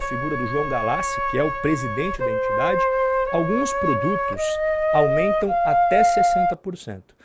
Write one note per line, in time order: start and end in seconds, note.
0.00 2.18 C#5
2.19 3.25 C5
3.25 4.34 C#5
4.35 5.44 D#5
5.46 6.54 F5